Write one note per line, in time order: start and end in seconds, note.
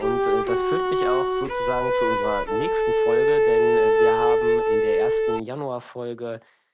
0.00 0.47 G4
0.47 1.45 F#4
1.48 2.46 B4
2.46 5.40 A4